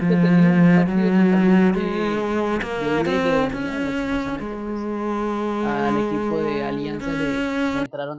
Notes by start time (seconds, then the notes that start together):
0.00 F3
0.87 F#3
1.74 G#3
2.62 A#3
3.05 C4
3.53 C#4
4.39 G#3
7.00 C#4